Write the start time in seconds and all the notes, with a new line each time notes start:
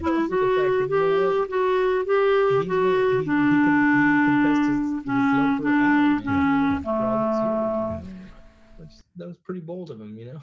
0.00 E4
0.28 F#4
0.88 G4
1.48 F#4
2.05 G4
2.66 F#4
3.24 D4
5.04 C#4
5.61 D4
6.22 C#4
6.82 A3